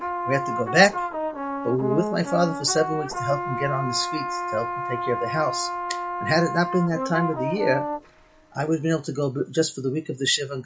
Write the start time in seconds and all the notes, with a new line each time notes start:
0.00 F4
0.66 F#4
0.92 F4
1.12 D#4
1.34 C#4
1.80 G#3
2.23 C#4
2.66 F#4
3.13 F4
6.91 C4
7.13 F4
7.35 D#4
7.57 D4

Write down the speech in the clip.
We had to go back, but we were with my father for seven weeks to help him get on his feet, to help him take care of the house. And had it not been that time of the year, I would have been able to go just for the week of the Shiva and